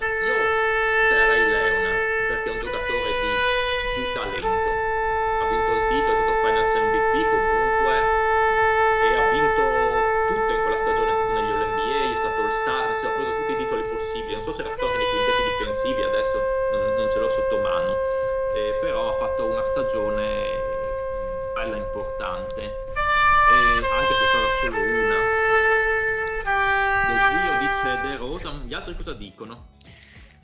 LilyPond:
\new Staff \with { instrumentName = "oboe" } { \time 4/4 \tempo 4 = 68 a'2. b'4~ | b'4 a'2.~ | a'1~ | a'1~ |
a'8. b'4 c''2~ c''16~ | c''1~ | c''2 d''4 c''4 | a'2 g'2 | }